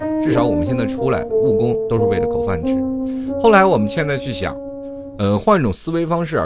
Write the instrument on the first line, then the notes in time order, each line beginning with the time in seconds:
tuba
0.00 D#4
0.34 D4
0.66 C4
0.98 A#3
1.29 A3
1.97 A#3
2.62 C4
3.27 C#4